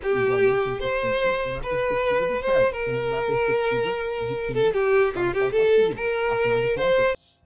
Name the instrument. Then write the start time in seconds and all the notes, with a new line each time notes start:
violin
0.02 G4
0.80 C5
1.62 B4
2.42 C5
2.72 A#4
4.53 A4
4.73 G4
5.15 F4
5.34 G4
5.52 A4
5.96 A#4
6.77 C5